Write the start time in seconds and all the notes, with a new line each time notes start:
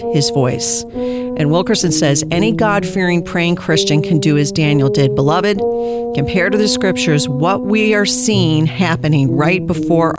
0.00 A#3
0.94 B3
1.81 D#3
2.34 E3
2.77 F#3
3.69 G3
4.62 G#3
5.56 A#3
6.46 B3
8.32 B2
9.24 E3
9.70 D#3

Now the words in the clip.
his voice. And Wilkerson says, any God fearing, praying Christian can do as Daniel did. Beloved, compare to the scriptures what we are seeing happening right before